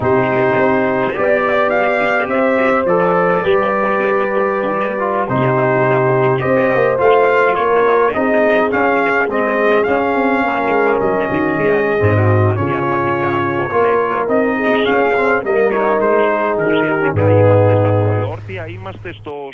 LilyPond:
<<
  \new Staff \with { instrumentName = "trumpet" } { \time 4/4 \tempo 4 = 105 c''2 d''4 f''4 | e''4 d''2.~ | d''4~ d''16 c''2 dis''8.~ | dis''16 f''4 cis''4 dis''4 f''8.~ |
f''16 dis''4 f''2 dis''8.~ | dis''2 cis''2~ | cis''4 dis''4 f''4 dis''8 cis''8 | c''4 ais'4 gis'2 | }
  \new Staff \with { instrumentName = "horn" } { \time 4/4 g'2 d''2 | c''2 b'2~ | b'4~ b'16 g'2 c''8.~ | c''4~ c''16 ais'4 gis'4.~ gis'16~ |
gis'2~ gis'16 ais'4. fis'16~ | fis'16 gis'4 fis'8. f'2 | ais'4. gis'4. ais'4~ | ais'8 gis'4 g'8 dis'2 | }
  \new Staff \with { instrumentName = "trombone" } { \time 4/4 dis'2 g'2~ | g'4 a'4 g'2~ | g'8. f'8 dis'2 g'8.~ | g'16 f'2 dis'4 cis'8.~ |
cis'16 c'4 cis'2~ cis'8.~ | cis'4 c'4 cis'2 | f'4 dis'4 cis'8 c'8 ais8 dis'8~ | dis'4.~ dis'16 cis'16 b2 | }
  \new Staff \with { instrumentName = "tuba" } { \time 4/4 c4 c'4 b2 | c'4 f4 g2~ | g4~ g16 c2 c'8 ais16~ | ais16 a4 ais4 c'4 cis'8.~ |
cis'16 gis4 cis'8 c'8 ais8 gis8 fis8 dis16~ | dis16 gis8. gis,4 cis2 | ais4 c'4 cis'4 g4 | gis4 dis4 gis,2 | }
>>